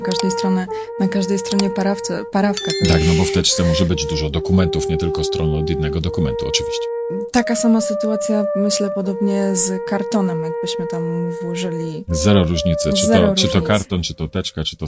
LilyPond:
\new Staff \with { instrumentName = "horn" } { \time 4/4 \tempo 4 = 139 ais'4. a'8 ais'2~ | ais'4. gis'8 g'2 | c''4 ais'4 g'2~ | g'2 ais'2~ |
ais'4 dis''4 d''2~ | d''4 ais'2.~ | ais'1 | c''4 d''2 c''8 ais'8 | }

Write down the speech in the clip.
każdej stronie, na każdej stronie parawce, parawka. Tak, no bo w teczce może być dużo dokumentów, nie tylko stron od jednego dokumentu, oczywiście. Taka sama sytuacja, myślę, podobnie z kartonem, jakbyśmy tam włożyli. Zero różnicy, czy, Zero to, różnicy. czy to karton, czy to teczka, czy to